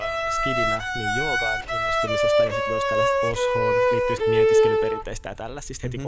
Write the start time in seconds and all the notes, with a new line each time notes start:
0.00 E5
0.79 F#5
1.68 E5
2.07 D5
2.50 C#5
3.34 B4
4.18 A4